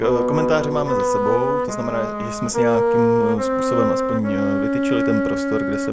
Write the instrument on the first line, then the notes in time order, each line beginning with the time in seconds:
bassoon
0.00 B2
0.85 B3
1.67 G#3
2.53 A#3
3.36 C4
4.22 C#4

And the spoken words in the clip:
uh, komentáře máme za sebou, to znamená, že jsme si nějakým způsobem aspoň uh, vytyčili ten prostor, kde se